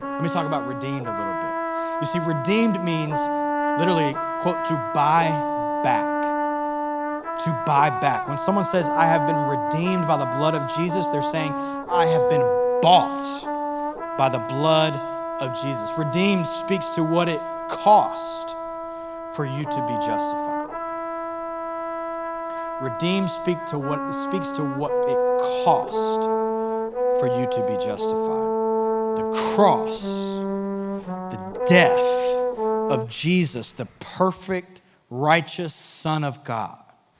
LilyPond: \new Staff \with { instrumentName = "trombone" } { \time 4/4 \tempo 4 = 58 cis'4 e'2 d'4 | e'4 d'2 e'8 fis'8 | e'8 d'4 e'4 d'8 cis'8 b8~ | b8 cis'8 d'8 e'2~ e'8~ |
e'2. d'4 | e'2. cis'4 | b4 a4 b4 a4~ | a4 g4 fis8 b4 a8 | }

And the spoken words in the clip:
Let me talk about redeemed a little bit. You see, redeemed means literally, quote, to buy back. To buy back. When someone says, I have been redeemed by the blood of Jesus, they're saying, I have been bought by the blood of Jesus. Redeemed speaks to what it cost for you to be justified. Redeemed speak to what, speaks to what it cost for you to be justified. The cross, the death of Jesus, the perfect, righteous Son of God,